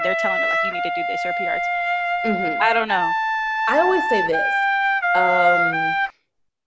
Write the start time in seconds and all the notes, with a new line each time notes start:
0.00 E5
0.72 F5
2.88 A5
4.31 G5
5.02 F5
5.72 G5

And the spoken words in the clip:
They're telling her like you need to do this or PR. team. Mhm. I don't know. I always say this. Um,